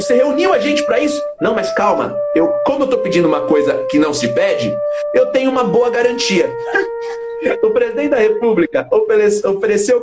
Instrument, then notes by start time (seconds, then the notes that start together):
horn
0.00 D5
1.38 E5
2.08 D5
2.76 C5
4.15 D5
5.49 A#4